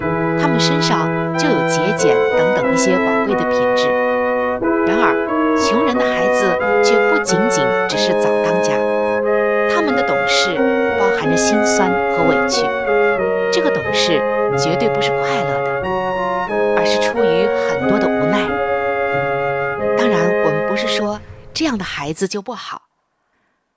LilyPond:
<<
  \new Staff \with { instrumentName = "trumpet" } { \time 4/4 \tempo 4 = 91 b'2 g''4 fis''4 | e''4 dis''2 b'4 | cis''4 dis''4 f''4 fis''4 | gis''2 dis''4 f''4 |
fis''4 gis''8 fis''8 f''4 fis''8 f''8 | dis''2 f''2 | ais''4 gis''4 fis''2 | f''2 dis''2 | }
  \new Staff \with { instrumentName = "horn" } { \time 4/4 gis'2 b'4 c''8 b'8~ | b'8 a'8 b'2 gis'4 | ais'4 b'2 cis''4 | c''2. cis''4~ |
cis''4 dis''4 cis''2~ | cis''4 c''4 cis''2~ | cis''4 c''4 cis''4 dis''4 | cis''2 c''2 | }
  \new Staff \with { instrumentName = "trombone" } { \time 4/4 e'2.~ e'8 dis'8 | e'4 fis'2 e'4~ | e'4 fis'4 gis'4 a'4 | dis'2 gis'2 |
ais'4 gis'2 fis'8 gis'8 | ais'4 gis'2. | fis'8 f'8 dis'4 ais'4 gis'4~ | gis'1 | }
  \new Staff \with { instrumentName = "tuba" } { \time 4/4 e2. a8 b8 | c'4 b2 e'4 | dis'8 cis'8 b4 gis4 fis4 | gis2. cis'4 |
c'8 ais8 c'4 cis'8 c'8 ais8 gis8 | fis4 gis4 cis2 | fis4 gis4 ais4 c'4 | cis'4 cis4 gis2 | }
>>